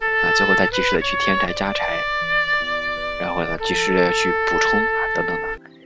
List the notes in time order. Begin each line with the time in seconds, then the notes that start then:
0.00 A4
0.72 B4
1.00 C#5
1.47 D5
3.59 A4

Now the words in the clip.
啊，最后再及时的去添柴加柴，然后呢及时的去补充啊等等的。